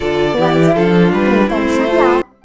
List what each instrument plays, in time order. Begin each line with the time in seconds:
0.00 cello D3, viola F4, violin A4 D5
0.36 cello E3, viola E4, violin G4
0.74 cello F3, viola D4, violin F4 A4
1.12 cello G3, violin B4
1.47 cello A3, viola C4, violin E4 C5
1.87 viola F4, violin A4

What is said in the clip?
突然间，地动山摇，